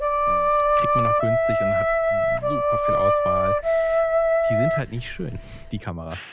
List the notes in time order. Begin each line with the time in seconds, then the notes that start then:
0.00 D5
1.19 E5
2.41 D5
3.62 E5